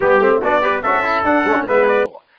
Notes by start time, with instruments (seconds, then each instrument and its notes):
0.00 tuba G3, trombone B3, trumpet G4
0.19 tuba A3, trombone C4
0.41 tuba B3, trombone D4, trumpet F#4 D5
0.61 trombone G4, trumpet B4
0.82 tuba C#4, trombone F#4, trumpet A4 E5
1.03 trombone E4
1.24 tuba D4, trombone D4, trumpet F#5
1.47 trombone C#4
1.67 tuba G#3, trombone B3, trumpet B4 E5
1.87 trumpet D5